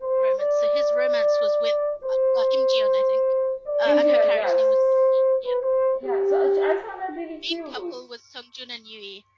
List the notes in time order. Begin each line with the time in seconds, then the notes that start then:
0.00 C5
0.38 D5
2.01 C5
3.65 D5
4.42 C5
5.44 B4
5.62 C5
6.03 G4